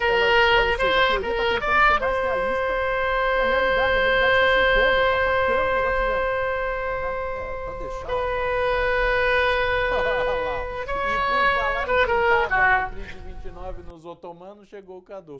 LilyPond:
\new Staff \with { instrumentName = "oboe" } { \time 4/4 \tempo 4 = 149 ais'2 c''4 ais'4 | d''4 c''2.~ | c''1~ | c''1~ |
c''1 | b'1~ | b'2. cis''4~ | cis''4. b'8 ais'4 fis'4 | }